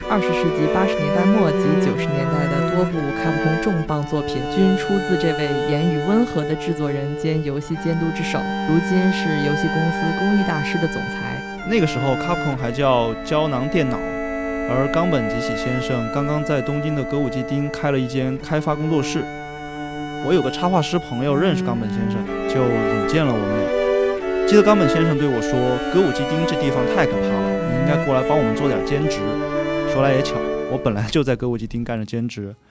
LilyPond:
<<
  \new Staff \with { instrumentName = "violin" } { \time 4/4 \tempo 4 = 62 d''2 e''4 g''4 | fis''1 | g''1 | f''4 e''2.~ |
e''2. fis''4~ | fis''2. e''4 | d''4 e''4 fis''2 | e''2 d''2 | }
  \new Staff \with { instrumentName = "violin" } { \time 4/4 b'2. cis''4 | a'1 | ais'1 | a'1~ |
a'1~ | a'2. g'4 | fis'8 b'8 a'2 b'4~ | b'4 a'8 g'4 e'8 fis'4 | }
  \new Staff \with { instrumentName = "viola" } { \time 4/4 fis'4 g'4. fis'8 e'4 | d'1~ | d'1~ | d'4 cis'2.~ |
cis'2. d'4~ | d'2. cis'4 | d'8 g'8 fis'8 e'8 d'2~ | d'4 cis'4 d'4 a4 | }
  \new Staff \with { instrumentName = "cello" } { \time 4/4 b8 a8 g8 fis8 e4 a4 | d1 | g1 | d4 a2.~ |
a2. d4~ | d2 fis8 g8 a4 | b4 cis'4 d'8 cis'8 b8 a8 | g8 e8 a4 d2 | }
>>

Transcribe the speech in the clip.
二十世纪八十年代末及九十年代的多部卡普空重磅作品，均出自这位言语温和的制作人兼游戏监督之手。如今是游戏公司工艺大师的总裁。那个时候，卡普空还叫胶囊电脑，而冈本吉喜先生刚刚在东京的歌舞伎町开了一间开发工作室。我有个插画师朋友认识冈本先生，就引荐了我们俩。记得冈本先生对我说：“歌舞伎町这地方太可怕了，你应该过来帮我们做点兼职。”说来也巧，我本来就在歌舞伎町干着兼职，